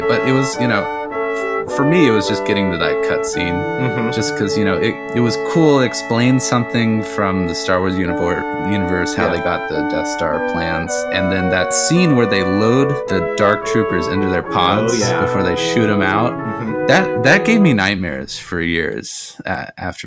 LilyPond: <<
  \new Staff \with { instrumentName = "trumpet" } { \time 4/4 \tempo 4 = 108 e''4 fis''4 e''4 d''4 | e''2 fis''2 | e''1~ | e''2~ e''8 fis''4.~ |
fis''8 g''4 fis''4 g''4 fis''8~ | fis''4. d''2 e''8~ | e''8 cis''4 b'8 cis''8 b'8 a'4 | gis'4. a'8 b'4 gis'4 | }
  \new Staff \with { instrumentName = "horn" } { \time 4/4 a'2~ a'8 g'8 fis'4 | b'4 a'2.~ | a'1~ | a'1~ |
a'2~ a'8 b'8 cis''8 d''8~ | d''8 cis''4 b'2~ b'8~ | b'8 a'4. gis'8 fis'8 e'8 dis'8 | e'2 fis'4. e'8 | }
  \new Staff \with { instrumentName = "trombone" } { \time 4/4 cis'4 d'4 cis'4 d'4~ | d'4 cis'4 d'2 | cis'1~ | cis'2~ cis'8 d'4.~ |
d'8 e'4 d'2 b8 | e'8 fis'2. e'8~ | e'4. fis'8 cis'8. c'16 b4~ | b4 cis'4 b2 | }
  \new Staff \with { instrumentName = "tuba" } { \time 4/4 a4 d'4 a4 b8 a8 | g4 a4 d8 e8 fis8 d8 | a1~ | a2~ a8 d'4.~ |
d'8 cis'4 d'4 b4.~ | b8 ais4 b4. a8 gis8~ | gis8 a8 g8 fis8 e8 fis8 b,4 | e8 dis8 e8 cis8 dis4 e4 | }
>>